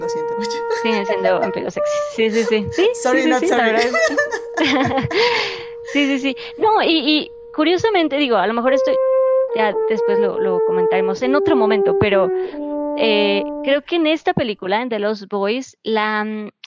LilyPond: \new Staff \with { instrumentName = "horn" } { \time 4/4 \tempo 4 = 139 ais'1 | d''4 ais'2.~ | ais'1~ | ais'1~ |
ais'1 | c''2 ais'8 a'8 ais'4 | a'2 g'2 | fis'4 d'2. | }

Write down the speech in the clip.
Lo siento mucho. Siguen siendo vampiros sexys. Sí, sí, sí. ¿Sí? Sorry, sí, not sí, sorry. Sí. sí, sí, sí. No, y, y, curiosamente, digo, a lo mejor esto ya después lo, lo comentaremos en otro momento, pero eh, creo que en esta película, en The Lost Boys, la,